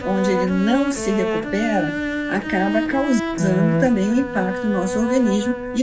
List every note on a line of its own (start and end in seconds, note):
0.00 0.48 B3
0.48 0.95 C#4
0.95 1.43 A3
1.43 2.40 D4
2.42 2.90 D#4
2.91 3.37 E4
3.37 3.85 E3
3.87 5.80 B3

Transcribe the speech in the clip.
onde ele não se recupera, acaba causando também um impacto no nosso organismo e